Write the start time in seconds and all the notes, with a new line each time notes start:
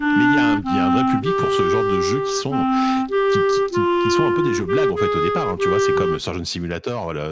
0.00 D4
0.62 C4
1.22 G4
2.48 C4
3.08 G4
3.70 F4
4.65 G4
4.93 G#4
5.57 G4